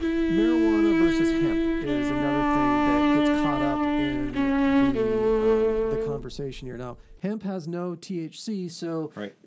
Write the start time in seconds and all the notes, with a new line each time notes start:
0.00 E4
1.85 D4
4.34 C#4
4.94 A3